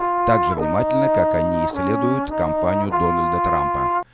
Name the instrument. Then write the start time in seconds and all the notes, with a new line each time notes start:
trombone
0.00 F4
0.59 D#4
1.73 C#4
2.29 D#4
2.91 F4